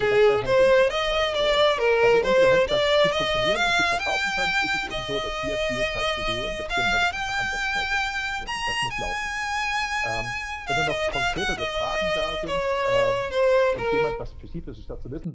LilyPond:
\new Staff \with { instrumentName = "violin" } { \time 4/4 \tempo 4 = 135 gis'4 c''4 dis''4 d''4 | ais'4 c''4 d''4 dis''4 | f''4 g''2 dis''4~ | dis''2. f''4 |
g''2. ais''4 | gis''1 | f''8 dis''8 f''8 fis''8 dis''2 | cis''2 c''4 ais'4 | }